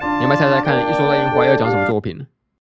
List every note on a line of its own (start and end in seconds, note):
0.00 0.65 D4
0.00 0.64 F4
0.00 1.92 D5
0.00 0.64 A5
0.64 1.29 A#3
0.64 1.92 D4
0.64 1.60 G5
1.32 1.63 A3
1.63 1.92 G3
1.63 1.92 F5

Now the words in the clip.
你要不要猜猜看？一说到樱花要讲什么作品呢？